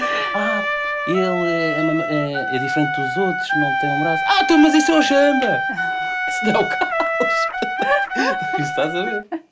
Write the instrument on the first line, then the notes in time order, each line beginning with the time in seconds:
trumpet
0.00 D5
1.13 E5
2.33 F#5
3.48 G5
5.76 F#5
6.91 E5
7.53 F#5
7.77 G5
8.09 F#5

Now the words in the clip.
Ah, ele é, é, é, diferente dos outros, não tem um braço. Ah, então, mas isso é o Jamba! Isso não é o Carlos! isso estás a ver?